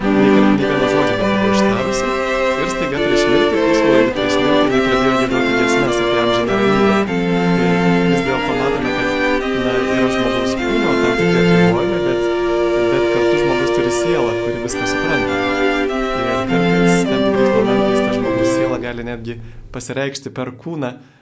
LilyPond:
<<
  \new Staff \with { instrumentName = "violin" } { \time 4/4 \tempo 4 = 102 g'4 d''2 e''4~ | e''4 d''4 c''4 d''4 | e''4 f''4 d''4 e''4 | f''2. g''4 |
dis''2 f''2 | d''1~ | d''4 g''4 f''4 e''4 | f''4 d''8 c''8 d''4 c''4 | }
  \new Staff \with { instrumentName = "violin" } { \time 4/4 d'4 g'4 b'4 c''4~ | c''4 a'2 g'4~ | g'4 f'2 g'4 | a'2 ais'8 gis'8 g'4~ |
g'2 f'4 a'4 | ais'1~ | ais'4 g'2. | a'4 g'2. | }
  \new Staff \with { instrumentName = "viola" } { \time 4/4 b4 d'4 g'2~ | g'4 f'4 e'4 d'4 | c'2 ais2 | c'2 d'2 |
c'2. f'4~ | f'1~ | f'4 d'2 c'4~ | c'4. b16 a16 b4 e'4 | }
  \new Staff \with { instrumentName = "cello" } { \time 4/4 g4 b4 g4 c'4~ | c'4 d'4 a4 b4 | c'4 a4 ais4 g4 | f2 ais4 b4 |
c'2 a4 f4 | ais1~ | ais4 b2 c'4 | f4 g2 c4 | }
>>